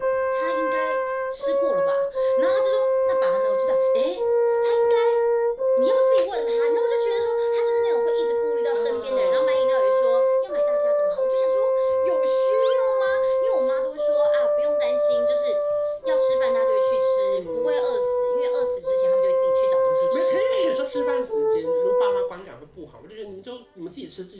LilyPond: \new Staff \with { instrumentName = "horn" } { \time 4/4 \tempo 4 = 86 c''2 cis''4 c''4~ | c''2 ais'2 | c''4 ais'2.~ | ais'4 c''2 d''4 |
c''1 | d''2. c''4~ | c''4 b'2 c''4~ | c''2 b'8 a'8 b'4 | }